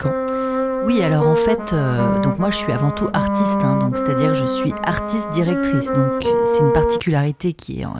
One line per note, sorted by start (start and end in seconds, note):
0.02 1.18 C4
1.18 1.57 A#3
1.57 1.96 G#3
1.96 2.34 G3
2.38 3.12 G#3
3.12 3.90 G3
3.90 4.68 C4
4.69 5.44 G#3
5.44 5.83 C#4
5.84 6.23 C4
6.23 7.00 A#3